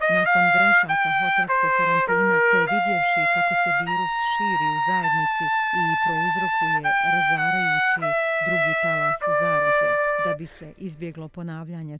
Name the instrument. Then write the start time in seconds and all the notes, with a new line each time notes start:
trumpet
0.00 D#5
0.25 F5
0.88 G5
1.48 C5
2.07 A#4
2.67 F5
3.86 A#5
5.02 A5
6.83 G5
7.38 F#5
8.01 E5
9.21 D5